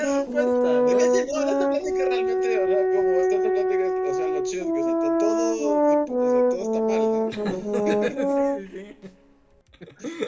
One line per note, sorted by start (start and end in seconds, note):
0.00 0.25 C#4
0.27 1.28 B3
1.29 1.79 C#4
1.79 4.57 F#4
4.59 5.58 E4
5.58 6.07 D4
6.07 6.58 B3
6.58 7.33 A3
7.33 7.46 G#3
7.47 7.60 F#3
7.60 8.10 G#3
8.11 8.61 C#4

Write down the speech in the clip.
hay respuesta, ¿no? Es que sí, no, en esta plática realmente, o sea, como esta plática, o sea, lo chido es que sí, todo, o sea, todo está mal, ¿no? sí, sí, sí.